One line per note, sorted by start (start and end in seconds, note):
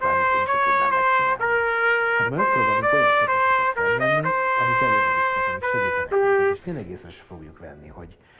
0.00 0.46 C5
0.46 0.91 C#5
0.91 1.37 C5
1.39 2.33 A#4
2.37 2.81 C5
2.81 3.27 D5
3.27 3.74 C5
3.76 3.99 A#4
3.99 4.22 D#5
4.24 5.61 C5
5.61 6.08 B4
6.11 6.58 G4